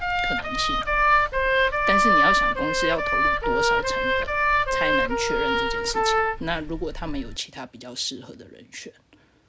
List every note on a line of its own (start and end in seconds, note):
0.00 0.42 F5
0.43 0.85 D#5
0.85 1.28 D5
1.32 1.71 C5
1.71 2.55 D5
2.55 2.97 C5
2.97 3.39 D5
3.41 3.83 A#4
3.83 4.25 C5
4.27 4.66 D5
4.66 5.08 C5
5.09 5.93 A#4
5.94 6.36 A4